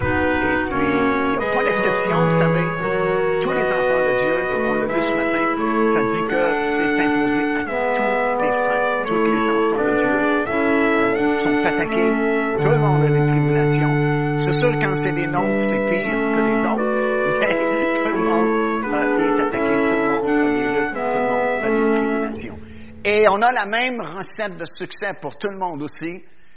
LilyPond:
<<
  \new Staff \with { instrumentName = "trumpet" } { \time 4/4 \tempo 4 = 86 b'4 cis''4 dis''4 cis''4~ | cis''4 dis''2 e''4 | cis''4 fis''2 e''4 | d''4 cis''4 d''4 e''4 |
fis''4 e''4 fis''2~ | fis''2 e''2 | d''4 e''4 cis''4 b'8 a'8 | e''4 fis''4 e''2 | }
  \new Staff \with { instrumentName = "horn" } { \time 4/4 fis'2 b'2 | ais'4 b'2. | a'2. b'4~ | b'4 a'4. gis'8 a'4~ |
a'1~ | a'2 b'4 a'4 | b'2 a'4 gis'4 | a'2 b'4 a'4 | }
  \new Staff \with { instrumentName = "clarinet" } { \time 4/4 dis'4 cis'4 gis'2 | fis'2. e'4~ | e'4 d'2 b4~ | b4 e'4 d'4 e'4 |
d'4 cis'4 d'2~ | d'2. cis'4 | fis'4 e'2 d'4 | e'4 d'4 b4 cis'4 | }
  \new Staff \with { instrumentName = "double bass" } { \time 4/4 b4 ais4 gis8 fis8 e4 | fis4 b4. a8 gis4 | a4 d'2 gis4~ | gis4 a4 b4 cis'4 |
d'4 a4 d2~ | d2 g4 a4~ | a4 gis4 a4 b4 | cis'4 d'4 gis4 a4 | }
>>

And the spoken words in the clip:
Et puis, il n'y a pas d'exception, vous savez. Tous les enfants de Dieu, on l'a lu ce matin, ça dit que c'est imposé à tous les frères. Tous les enfants de Dieu euh, sont attaqués. Tout le monde a des tribulations. C'est sûr, quand c'est des nôtres, c'est pire que les autres, mais tout le monde euh, est attaqué, tout le monde a des luttes, tout le monde a des tribulations. Et on a la même recette de succès pour tout le monde aussi.